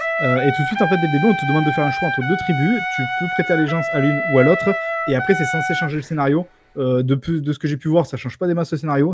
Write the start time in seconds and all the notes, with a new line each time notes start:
0.00 E5
0.36 F#5
0.74 G5
2.20 F#5
3.67 E5
5.18 F#5